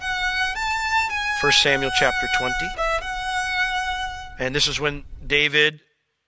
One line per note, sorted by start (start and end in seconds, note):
0.00 0.55 F#5
0.55 1.09 A5
1.09 1.64 G#5
1.66 2.76 F#5
2.77 3.01 E5
3.01 4.39 F#5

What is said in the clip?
1 Samuel chapter 20. And this is when David